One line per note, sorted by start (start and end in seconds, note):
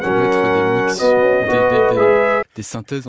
0.00 1.00 F#3
0.00 0.98 C#4
0.00 0.96 A#4
0.00 0.97 F#5
0.96 1.46 B3
0.96 1.21 B3
0.96 1.45 F#4
0.96 1.95 D#5
1.21 1.45 C#4
1.46 1.71 B3
1.46 1.95 F#4
1.46 2.43 B4
1.71 1.95 A3
1.95 2.43 G#3
1.95 2.43 G#4
1.95 2.43 E5